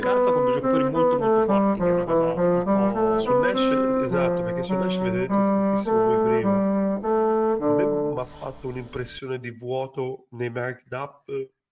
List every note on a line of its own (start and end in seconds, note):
0.00 0.58 B3
0.62 0.91 C4
0.93 1.19 B3
1.19 1.47 A3
1.47 1.76 G3
1.79 2.05 F3
2.05 2.34 E3
2.35 2.64 F3
2.65 2.93 G3
2.93 3.22 A3
3.25 3.52 B3
3.52 4.10 C4
4.10 4.68 F3
4.68 5.26 F#3
5.28 5.84 G3
5.84 6.42 A3
6.42 7.00 G3
7.02 7.58 A3
7.58 8.16 D3